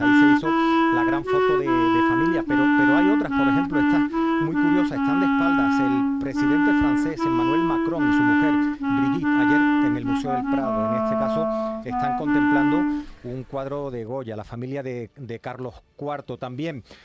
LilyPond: \new Staff \with { instrumentName = "clarinet" } { \time 4/4 \tempo 4 = 147 d'4 e'2 fis'4 | e'2 d'2 | cis'4 d'4 e'4 d'4 | cis'2.~ cis'8 d'8~ |
d'4. e'2 d'8~ | d'4. cis'4 d'4.~ | d'8 cis'8 b8 cis'8 a2~ | a4 b4 d'2 | }